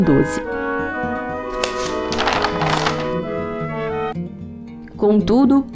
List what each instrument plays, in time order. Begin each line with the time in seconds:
0.00 bassoon G#3, clarinet D#4, oboe G#4, flute B4
0.42 bassoon A#3, clarinet C#4, oboe F#4, flute C#5
0.91 clarinet B3, bassoon B3, flute D#5
1.37 clarinet F#4, oboe B4
1.86 bassoon A3
2.31 bassoon G#3, clarinet G#4
2.75 bassoon B3, clarinet A4
3.00 clarinet F#4
3.22 bassoon E3, clarinet G#4, flute E5
3.67 bassoon A3, clarinet A4, oboe C#5
3.89 oboe D#5, flute F#5